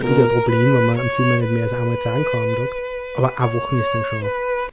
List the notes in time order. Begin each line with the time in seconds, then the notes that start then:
0.02 A#4
0.47 B4
0.95 C#5
1.40 B4
3.40 C#5
4.22 B4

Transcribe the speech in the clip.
Studio ein Problem, wenn man einen Film nicht mehr als einmal sagen kann am Tag. Aber eine Woche ist dann schon,